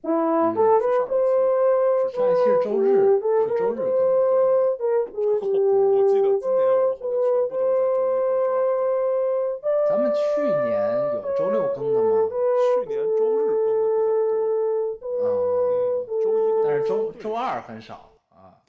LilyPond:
\new Staff \with { instrumentName = "horn" } { \time 4/4 \tempo 4 = 112 e'4 a'8 b'8 c''2 | b'4 g'4 a'8 ais'8 c''4~ | c''4 ais'8 gis'8 g'2 | c''4 b'4 c''2~ |
c''2 d''2~ | d''4 cis''4 a'4 b'4 | a'1 | b'2 a'2 | }